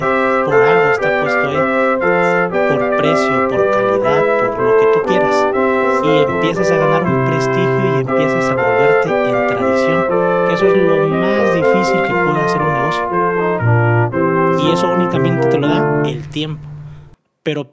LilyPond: <<
  \new Staff \with { instrumentName = "trumpet" } { \time 4/4 \tempo 4 = 119 e''4 f''4 g''8 f''8 e''4 | f''4 g''8 f''16 d''16 e''4 d''4 | e''4 c''4 d''4 e''4 | f''8 e''8 d''4 c''2 |
e''4 f''4 g''8 f''8 e''4 | d''2 dis''4 f''4~ | f''8 dis''8 d''4 c''4 ais'4 | c''4 a'4 g'4 f'4 | }
  \new Staff \with { instrumentName = "horn" } { \time 4/4 c''2 d''4 c''4~ | c''4 d''4. c''8 b'4~ | b'4 a'4 g'2 | c''8 a'8 b'4 g'2 |
c''2 d''4 c''4~ | c''4 b'4 c''2 | ais'8 a'8 ais'4 a'4 f'4 | g'4 f'4 e'4 d'4 | }
  \new Staff \with { instrumentName = "trombone" } { \time 4/4 g'4 a'4 g'2 | a'4 g'2. | e'2 d'4 c'4~ | c'4 g'8 f'8 e'2 |
g'4 a'4 g'2 | a'4 g'2 c'4 | f'2~ f'8 dis'8 d'4 | c'2~ c'8 ais8 a4 | }
  \new Staff \with { instrumentName = "tuba" } { \time 4/4 c'4 a4 b4 c'4 | f4 b4 c'4 g4 | gis4 a4 b4 c'8 b8 | a8 f8 g4 c2 |
c'4 a4 b4 c'4 | f4 g4 c'8 ais8 a8 g8 | f4 ais4 f4 ais,4 | e4 f4 c4 d4 | }
>>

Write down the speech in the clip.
ahí. Por algo está puesto ahí. por precio, por calidad, por lo que tú quieras. Y empiezas a ganar un prestigio y empiezas a volverte en tradición, que eso es lo más difícil que puede hacer un negocio. Y eso únicamente te lo da el tiempo. Pero